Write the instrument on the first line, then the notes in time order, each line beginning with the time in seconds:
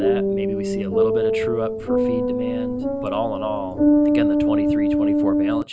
tuba
0.00 G3
0.91 A3
1.87 B3
2.81 C#4
3.77 D4